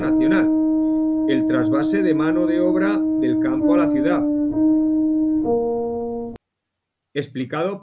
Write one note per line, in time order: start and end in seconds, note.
0.00 3.60 D#4
3.60 4.50 D4
4.51 5.42 D#4
5.44 6.35 A#3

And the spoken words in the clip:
nacional, el trasvase de mano de obra del campo a la ciudad, explicado